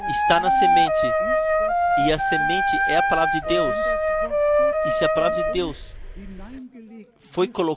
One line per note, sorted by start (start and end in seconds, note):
0.00 0.43 G#5
0.44 0.86 G5
0.86 1.68 D#5
1.68 2.11 F5
2.17 3.42 G5
3.42 4.28 D#5
4.29 4.72 D5
4.72 5.58 D#5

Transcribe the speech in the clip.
está na semente e a semente é a palavra de Deus. E se a palavra de Deus foi